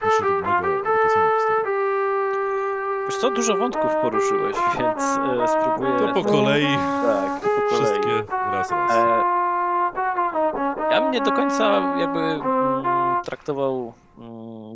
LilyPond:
\new Staff \with { instrumentName = "trombone" } { \time 4/4 \tempo 4 = 145 a'8 g'8 f'8 g'8 a'2 | g'1~ | g'4 dis'4 g'4 f'8 dis'8 | cis'4 dis'4 cis'4 gis4 |
cis'2 gis'2 | fis'4 f'2. | fis'8 f'8 dis'8 cis'8 dis'4 cis'4~ | cis'2 c'4 f'4 | }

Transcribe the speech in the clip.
myślę, że to mega edukacyjna historia. Wiesz co, dużo wątków poruszyłeś, więc e, spróbuję... To po tak, kolei, Tak, po kolei. wszystkie raz, raz. E, ja bym nie do końca jakby mm, traktował mm,